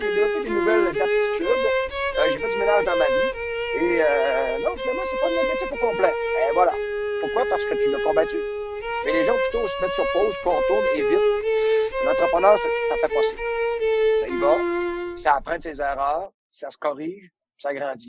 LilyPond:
\new Staff \with { instrumentName = "violin" } { \time 4/4 \tempo 4 = 126 gis'4 f'4 gis'4 c''4 | cis''8 c''8 ais'4 c''4 ais'4~ | ais'2 c''2 | ais'2 gis'2~ |
gis'2~ gis'8 ais'8 c''4 | cis''2 c''4 gis'4 | a'4 c''4 ais'4. a'8 | ais'4 a'4 f'2 | }